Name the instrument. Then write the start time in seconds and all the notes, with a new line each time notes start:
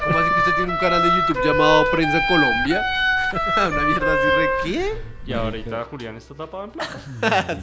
oboe
0.00 D5
0.67 E5
1.34 B4
2.01 G5
2.69 F#5
3.34 E5
3.70 D5
4.00 C5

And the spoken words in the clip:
¿Cómo así que usted tiene un canal de YouTube llamado Prensa Colombia? Una mierda así, ¿re qué? Y ahorita Julián está tapado en plata.